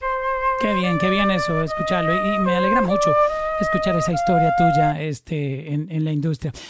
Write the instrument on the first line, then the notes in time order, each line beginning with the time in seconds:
flute
0.01 C5
0.82 D5
1.66 D#5
2.45 C5
2.88 D5
3.27 D#5
4.12 F5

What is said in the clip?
Qué bien, qué bien eso, escucharlo. Y me alegra mucho escuchar esa historia tuya este, en, la industria.